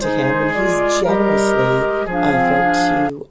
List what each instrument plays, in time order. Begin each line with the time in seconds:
0.00 bassoon G#3, clarinet D#4, oboe G#4, flute C5
0.53 clarinet F4, flute D5
1.03 bassoon G3, clarinet G4, oboe A#4, flute D#5
1.57 bassoon G#3
2.05 bassoon F3, clarinet D4, oboe G#4, flute F5
2.32 clarinet C4
2.60 clarinet D4